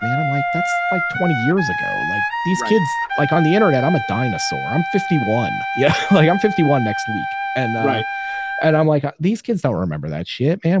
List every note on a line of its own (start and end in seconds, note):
0.00 1.13 F5
1.13 1.52 F#5
1.56 2.30 G#5
2.30 3.07 A#5
3.09 8.85 G5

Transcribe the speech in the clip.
man i'm like that's like 20 years ago like these Right. kids like on the internet i'm a dinosaur i'm 51 yeah like i'm 51 next week and uh, Right. And I'm like, these kids don't remember that shit, man.